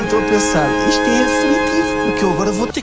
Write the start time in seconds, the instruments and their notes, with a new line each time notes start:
0.00 double bass G#3, violin C5 G#5
0.07 clarinet D#4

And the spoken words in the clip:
e estou a pensar, isto é aflitivo, porque eu agora vou ter